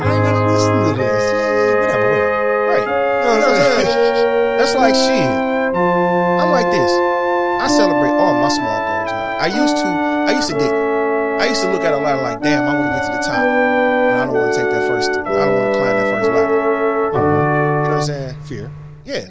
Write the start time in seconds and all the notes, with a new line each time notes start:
0.00 G#2 C4 D#4 G#4
0.96 G#3 G#4 C5 D#5
2.85 C#4 C#5 F5
3.82 A#3 A#4 G5
4.78 C4 E4 C5
5.72 F3 F4 A5
6.65 F4
7.65 D4 D5
8.57 C#4 E4 A4
9.05 G5
9.50 D4 F#5
10.49 A3 C#4 E5
12.39 D4 F#5
12.89 C#4
13.32 B3 B4 G5
14.28 A3 F#4 F#5
15.24 G3 B4 E5
16.19 A3 C#4 A4
17.13 D3 F#4 D5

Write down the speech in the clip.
I ain't gotta listen to this. Yeah, yeah, yeah. Whatever, whatever. Right. You know what I'm saying? That's like shit. I'm like this. I celebrate all my small goals now. I used to. I used to didn't. I used to look at a ladder like, damn, I want to get to the top, but I don't want to take that first. I don't want to climb that first ladder. Uh huh. You know what I'm saying? Fear. Yeah.